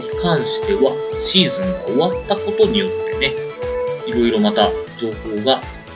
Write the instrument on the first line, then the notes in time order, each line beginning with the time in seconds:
horn
0.00 A4
1.35 C#5
1.79 B4
2.24 A4
3.56 B4
4.00 A4
4.24 G#4
4.46 A4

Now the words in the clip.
関しては、シーズンが終わったことによってね、いろいろまた情報が